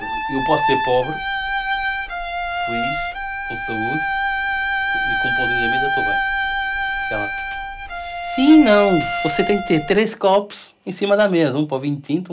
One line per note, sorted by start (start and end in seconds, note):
0.00 1.02 A5
1.02 2.08 G5
2.09 3.14 F5
3.14 7.88 G5
7.89 9.96 F5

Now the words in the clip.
Eu posso ser pobre, feliz, com saúde e com um pãozinho na mesa, estou bem. Ela: Sim, não. Você tem que ter três copos em cima da mesa: um para o vinho tinto,